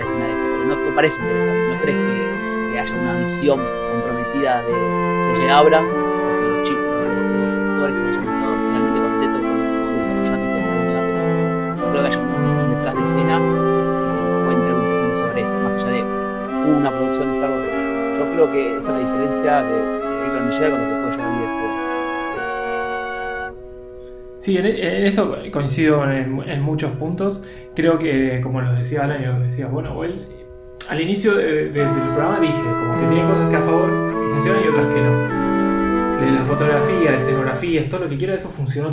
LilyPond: <<
  \new Staff \with { instrumentName = "trumpet" } { \time 4/4 \tempo 4 = 51 c''2. d''4 | c''4 d''4 ais'4 a'4 | e''2 d''4 c''8 d''8~ | d''2 e''2 |
dis''4 e''4 gis''4 fis''4 | dis''1~ | dis''2. e''4~ | e''8 d''8 cis''8 b'8 a'4 d''4 | }
  \new Staff \with { instrumentName = "viola" } { \time 4/4 g'4 a'8 ais'8 c''4. ais'8 | a'2~ a'8 g'16 f'16 e'4~ | e'4 a'4 d'4 g'4 | a'4 g'2. |
gis'2 cis''2 | b'1~ | b'1 | gis'4 a'4 e'4 a'8 g'8 | }
  \new Staff \with { instrumentName = "saxophone" } { \time 4/4 e'4 f'2.~ | f'8 e'8 d'2 cis'4 | c'2 b4 c'4~ | c'4 b4 c'4 cis'4 |
c'4 cis'4 e'4 fis'4~ | fis'1~ | fis'2. e'4~ | e'4. d'8 cis'8 b8 a4 | }
  \new Staff \with { instrumentName = "double bass" } { \time 4/4 c'4 f8 g8 a8 f8 ais4 | f4 fis4 g4 a4~ | a8 g8 f8 e8 f8 d8 e4 | f4 g4 c'4 ais4 |
gis4 cis'4. b8 ais4 | b1~ | b2. gis4 | e4 a4 g4 fis4 | }
>>